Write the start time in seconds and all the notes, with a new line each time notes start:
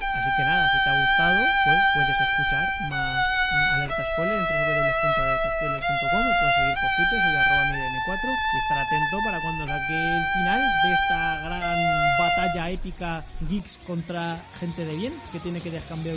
0.00 G5
2.90 F#5
3.89 E5
5.81 F5
6.75 G5
7.72 A5
9.67 G5
11.60 F5